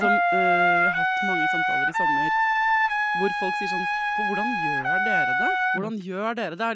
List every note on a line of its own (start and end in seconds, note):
0.00 0.93 F5
0.93 1.90 F#5
1.93 2.89 A5
2.89 4.82 G#5
4.83 5.78 F#5